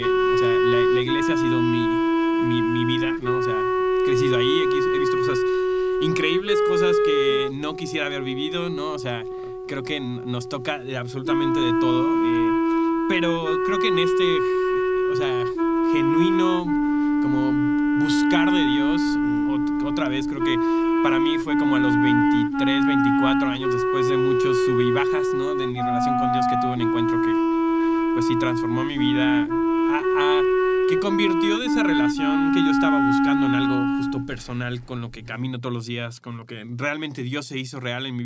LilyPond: \new Staff \with { instrumentName = "clarinet" } { \time 4/4 \tempo 4 = 56 fis'4 e'2 fis'4~ | fis'2 gis'4 fis'4~ | fis'2~ fis'8 e'4.~ | e'8 fis'2 e'4 d'8~ |
d'2. e'4 | d'4 cis'4 fis'2 | b4 e'2 d'8 e'8 | fis'4 e'8 d'8 cis'2 | }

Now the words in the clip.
o sea, la, la, iglesia ha sido mi, mi, mi, vida, ¿no? O sea, he crecido ahí, he visto cosas increíbles cosas que no quisiera haber vivido, ¿no? O sea, creo que nos toca absolutamente de todo. Eh, pero creo que en este, o sea, genuino, como buscar de Dios, otra vez creo que para mí fue como a los 23, 24 años después de muchos sube y bajas, ¿no? De mi relación con Dios que tuve un encuentro que, pues sí, transformó mi vida a, a que convirtió de esa relación que yo estaba buscando en algo justo personal, con lo que camino todos los días, con lo que realmente Dios se hizo real en mi